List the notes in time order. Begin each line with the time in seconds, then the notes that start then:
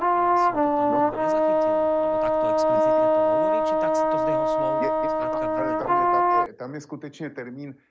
0.00 F4
0.53 D4
1.13 D#4
5.87 F4